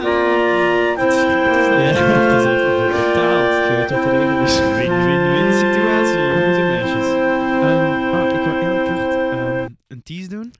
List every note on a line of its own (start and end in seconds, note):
0.00 0.97 A#3
0.00 0.96 F4
0.00 0.97 D5
0.00 0.95 A#5
0.95 1.45 C4
0.95 1.93 E4
0.95 2.91 C5
0.95 1.92 G5
1.47 1.93 A#3
1.93 2.90 A3
1.93 3.87 F4
1.93 2.42 F5
2.43 4.84 G5
2.91 3.87 A#3
2.91 3.87 D5
3.87 4.84 C4
3.87 4.85 E4
3.87 9.68 C5
4.84 5.33 F3
4.84 6.78 F4
4.84 6.82 A5
5.34 5.80 G3
5.80 6.28 A3
6.33 6.78 F3
6.78 9.68 C4
6.78 9.68 E4
6.78 9.68 G5